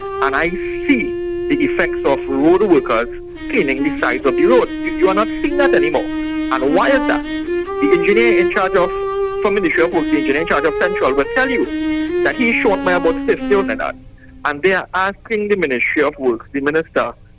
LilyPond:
\new Staff \with { instrumentName = "viola" } { \time 4/4 \tempo 4 = 139 g'4 f'2.~ | f'2.~ f'8. dis'16~ | dis'8. cis'8 dis'8 f'4 dis'4~ dis'16~ | dis'8. f'4 dis'4.~ dis'16 c'16 d'16~ |
d'8. dis'8 f'8 g'4 f'4 g'16~ | g'2~ g'8 f'8 dis'4 | gis'2 ais'4 dis'4 | f'8 dis'8 cis'2 c'4 | }